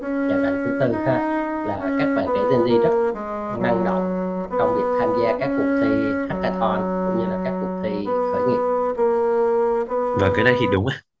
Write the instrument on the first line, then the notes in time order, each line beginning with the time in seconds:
bassoon
0.00 C#4
0.90 D#4
1.78 C#4
2.25 B3
2.68 A#3
3.13 G#3
3.59 F#3
4.49 B3
5.38 C#4
6.29 F#3
8.04 B3
8.96 A#3
9.88 B3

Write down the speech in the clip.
Nhận định thứ tư ha là các bạn trẻ Gen Z rất năng động trong việc tham gia các cuộc thi hackathon cũng như là các cuộc thi khởi nghiệp. và cái này thì đúng